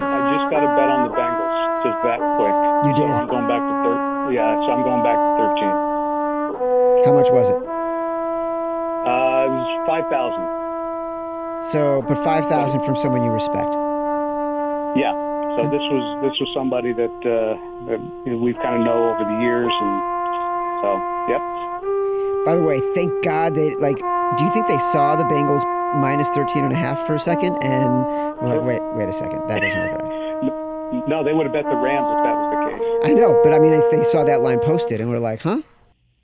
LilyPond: \new Staff \with { instrumentName = "trombone" } { \time 4/4 \tempo 4 = 55 cis'8 d'8 e'4 d'4 cis'4 | d'2 b4 e'4~ | e'2. d'4~ | d'2. f'4~ |
f'4 e'4 f'2 | g'2 f'2~ | f'8 e'8 d'4 dis'2~ | dis'4 d'4 ais2 | }